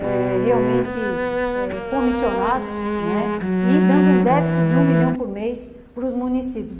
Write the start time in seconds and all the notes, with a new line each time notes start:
0.02 B2
0.84 B3
1.72 A#3
2.55 G#3
3.41 F#3
4.28 E3